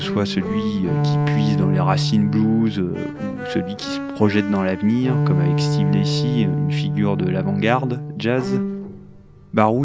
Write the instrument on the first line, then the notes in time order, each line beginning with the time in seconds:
double bass
0.00 G3
0.44 A3
0.85 D3
2.94 D4
3.16 C4
3.36 B3
3.80 C#4
4.20 D4
5.02 D3
8.41 G3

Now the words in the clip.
soit celui euh, qui puise dans les racines blues euh, ou celui qui se projette dans l'avenir, comme avec Steve Lacy, une figure de l'avant-garde jazz. Barou,